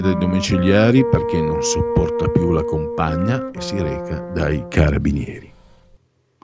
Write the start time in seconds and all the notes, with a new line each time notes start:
0.00 G3
0.49 C4
0.94 A#3
3.04 C4
3.54 F3